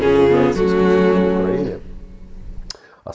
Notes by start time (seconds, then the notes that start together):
0.00 C#3 C#4 F4 G#4
0.30 B3
0.54 F#3 A3 C#4 F#4